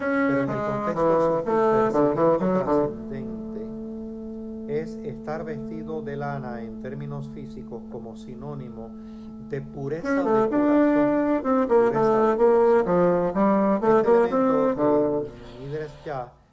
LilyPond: \new Staff \with { instrumentName = "bassoon" } { \time 4/4 \tempo 4 = 126 cis'4 gis4 e4 a4 | d8 e8 fis8 d8 a2~ | a1~ | a1~ |
a1~ | a4 cis'8 a8 d'2 | c'8 ais8 a4 ais4 f4 | g4 a8 ais8 c'4 d4 | }